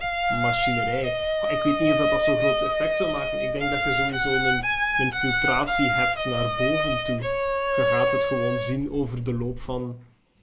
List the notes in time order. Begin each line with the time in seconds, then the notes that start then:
0.00 F5
1.03 D#5
3.59 F5
4.12 F#5
4.62 G#5
5.12 F#5
5.66 F5
6.16 D#5
7.22 C#5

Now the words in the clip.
machinerij. Goh, ik weet niet of dat, dat zo'n groot effect zou maken. Ik denk dat je sowieso een, een filtratie hebt naar boven toe. Je gaat het gewoon zien over de loop van...